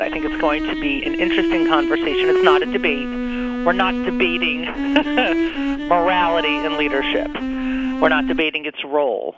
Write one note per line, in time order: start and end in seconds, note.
0.01 1.04 D#4
1.04 2.08 E4
2.08 2.61 F#4
2.63 4.74 B3
4.75 5.02 C#4
5.04 5.25 D4
5.25 5.51 E4
5.54 5.78 C#4
5.78 7.36 D4
7.37 8.41 C4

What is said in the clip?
I think it's going to be an interesting conversation. It's not a debate. We're not debating morality and leadership. We're not debating its role.